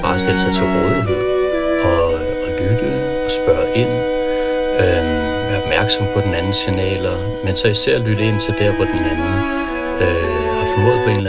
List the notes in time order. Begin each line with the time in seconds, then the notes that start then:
0.00 F#3 C#4 A#4 F#5
0.54 E5
1.04 B3 F#4 B4 D5
1.51 E4
2.07 D#4 F#5
8.15 E4 G#5
8.67 D#4
9.16 C#4 C#5
9.67 B3
10.20 A3 F#4 A5
10.73 B3